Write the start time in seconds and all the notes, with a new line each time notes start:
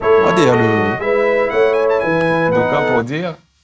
0.00 A3 E4 A4 C#5
0.50 G#3 F#4 D#5
0.75 F#3
0.99 G#3 E4 B4 E5
1.49 A3 C#5 F#5
1.73 G#5
1.89 A5
2.00 E3 B4 G#5
2.51 B3 D#4 F#5
2.77 A4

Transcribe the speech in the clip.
هادي هي لو دوكا بور دير